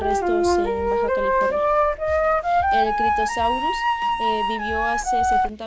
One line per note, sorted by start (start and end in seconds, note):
0.00 0.21 G4
0.21 0.65 F4
0.65 1.07 A#4
1.07 1.51 C5
1.51 1.94 D5
1.97 2.41 D#5
2.42 2.62 F5
2.62 2.84 G5
2.84 3.28 G#5
3.28 4.58 A#5
4.58 5.02 G#5
5.03 5.47 F#5